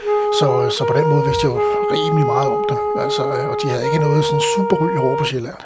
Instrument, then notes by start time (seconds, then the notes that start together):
saxophone
0.00 G#4
0.76 A#4
1.50 G#4
3.80 A#4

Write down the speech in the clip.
Så, øh, så på den måde vidste jeg jo rimelig meget om dem. Altså, og de havde ikke noget sådan super ry over på Sjælland.